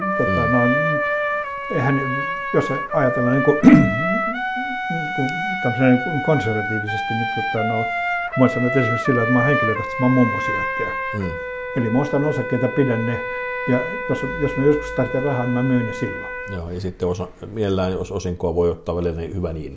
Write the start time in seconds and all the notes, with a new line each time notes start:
0.00 D5
1.43 C#5
2.89 D5
3.61 E5
4.34 F#5
6.87 G5
7.57 F5
8.31 E5
9.04 D5
9.75 C5
11.20 B4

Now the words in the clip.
tota, mm. no, eihän, jos ajatellaan niin kuin, niin kuin konservatiivisesti, niin tota, no, kun mä sanoin esimerkiksi sillä, että mä henkilökohtaisesti mä oon mummosijoittaja. Mm. Eli mä ostan osakkeita, pidän ne, ja jos, jos mä joskus tarvitsen rahaa, niin mä myyn ne silloin. Joo, ja sitten osa, mielellään, jos osinkoa voi ottaa välillä, niin hyvä niin.